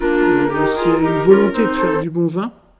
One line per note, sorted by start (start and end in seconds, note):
0.00 0.51 A#3
0.00 0.51 D4
0.00 0.49 F4
0.00 1.52 A#4
0.49 1.01 D#3
0.49 0.76 D#4
0.49 0.75 G4
0.76 1.02 F4
0.76 1.00 G#4
1.00 1.26 D#4
1.00 1.27 G4
1.00 1.76 A#4
1.27 1.52 C#4
1.27 1.52 F4
1.52 2.03 C4
1.52 2.03 D#4
1.52 2.03 C5
1.79 2.04 A4